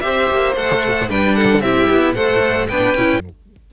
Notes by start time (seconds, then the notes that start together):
0.00 C4 G4 C5 E5
0.30 A#3
0.56 A3 A4 F#5
1.09 G3 D4 B4 G5
1.35 A4 F#5
1.60 C4 E4 G4 E5
1.89 B3
2.14 A3 A4 C5 F#5
2.67 B3 D4 B4 G5
2.95 C#4 E4